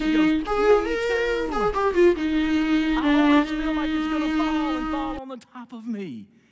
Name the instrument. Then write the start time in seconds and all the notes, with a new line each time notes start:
viola
0.00 D#4
0.45 G#4
0.85 A#4
1.52 G#4
1.73 G4
1.94 F4
2.16 D#4
3.02 D4
3.44 D#4